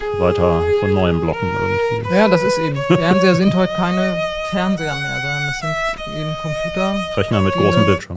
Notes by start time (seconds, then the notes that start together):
0.00 G#4
1.32 A#4
2.04 B4
2.75 C#5
3.41 D#5
4.77 F#5
5.61 E5
5.97 D#5
7.31 C#5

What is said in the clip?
weiter von neuem blocken irgendwie. Ja, das ist eben. Fernseher sind heute keine Fernseher mehr, sondern das sind eben Computer. Rechner mit großem Bildschirm.